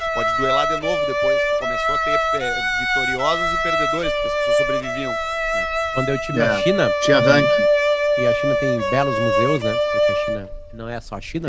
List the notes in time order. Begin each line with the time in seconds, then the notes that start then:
0.00 E5
0.82 D5
1.61 E5
2.39 F#5
3.19 E5
4.02 D5
4.83 E5
6.39 D5
8.79 C#5
9.61 D5